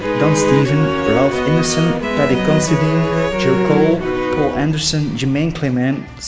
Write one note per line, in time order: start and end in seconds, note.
0.00 0.65 G#3
0.00 0.65 D#4
0.00 0.64 G#4
0.00 0.64 B4
0.64 1.30 A#3
0.64 1.31 C#4
0.64 1.97 F#4
0.64 1.31 C#5
1.30 1.63 B3
1.30 2.66 B3
1.30 1.98 D#5
1.67 2.00 A#3
2.00 2.30 G#3
2.00 3.30 B4
2.00 2.33 E5
2.30 2.63 F#3
2.30 2.66 D#5
2.64 3.30 E3
2.64 3.32 G#4
2.64 3.99 C#5
3.30 3.97 F#3
3.30 3.65 F#4
3.30 3.97 A#4
3.66 3.99 E4
3.99 4.66 B2
3.99 4.67 D#4
3.99 4.66 F#4
3.99 4.68 B4